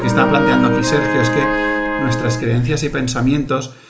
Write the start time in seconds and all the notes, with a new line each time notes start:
0.00 G3 D#4 A#4
0.81 G#3 G#4 C5